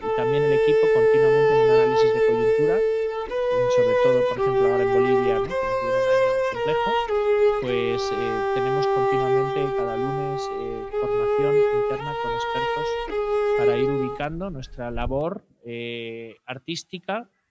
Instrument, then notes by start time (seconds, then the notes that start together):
violin
0.00 A4
3.30 B4
4.36 G4
5.49 C5
6.54 A#4
7.08 G#4
7.66 G4
10.90 G#4
11.99 A#4
13.10 G#4